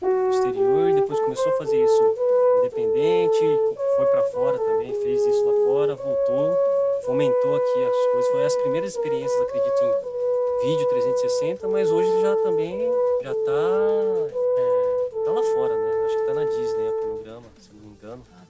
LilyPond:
\new Staff \with { instrumentName = "horn" } { \time 4/4 \tempo 4 = 111 fis'4 g'4 a'8 c''8 a'4 | b'4 a'2 cis''4 | b'8 a'8 gis'2 cis''4~ | cis''4 b'2.~ |
b'8 ais'8 b'8 cis''4 b'4.~ | b'4. a'2 b'8~ | b'8 a'2 b'4. | a'1 | }